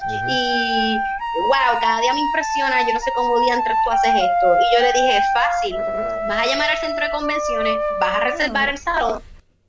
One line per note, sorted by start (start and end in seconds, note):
0.00 1.19 G5
1.19 2.39 A#5
2.39 2.99 A5
3.01 3.58 A#5
3.58 3.88 A5
3.91 4.20 G5
4.20 4.79 F5
4.79 5.38 G5
5.38 5.68 F5
5.70 7.20 E5
7.20 8.40 D5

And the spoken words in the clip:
Y wow, cada día me impresiona, yo no sé cómo día entre tú haces esto. Y yo le dije, es fácil, vas a llamar al centro de convenciones, vas a reservar el salón